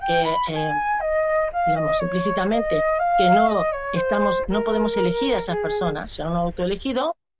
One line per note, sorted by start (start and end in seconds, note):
0.00 0.24 G5
0.24 0.48 B5
0.54 1.00 G#5
1.00 1.49 D#5
1.52 1.76 F5
1.76 1.99 D#5
1.99 2.49 C#5
2.50 2.99 D#5
2.99 3.48 F5
3.48 3.72 D#5
3.72 3.96 C#5
3.96 4.45 C5
4.50 5.48 A#4
5.48 5.98 G#4